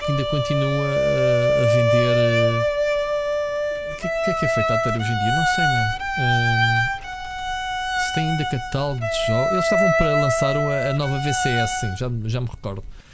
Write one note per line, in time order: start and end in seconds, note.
0.00 4.00 D5
4.01 4.99 E5
4.99 5.99 F#5
5.99 6.99 G5
7.03 9.00 F#5
9.00 11.00 E5
11.00 12.00 F#5